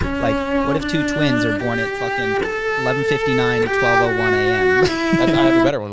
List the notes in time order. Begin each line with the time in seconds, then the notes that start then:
0.02 C#4
0.80 D4
1.60 G4
2.43 A4
3.66 G4
4.05 F#4
4.87 E4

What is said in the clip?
Like, what if two twins are born at fucking 11:59 and 12:01 a.m.? I have a better one.